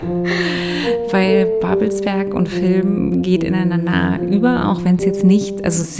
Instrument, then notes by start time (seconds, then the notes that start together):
tuba
0.02 F3
0.83 A#3
1.26 A3
1.67 G3
2.50 F3
3.33 E3
4.16 F3
4.98 G3